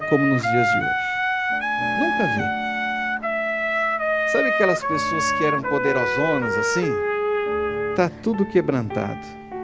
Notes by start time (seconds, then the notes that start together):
0.00 D#5
0.42 F5
0.80 F#5
1.60 G#5
2.38 F#5
3.22 E5
3.99 D#5
4.81 C#5
5.63 B4
6.41 A#4
6.82 G#4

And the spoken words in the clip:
como nos dias de hoje. Nunca vi. Sabe aquelas pessoas que eram poderosonas assim? Tá tudo quebrantado.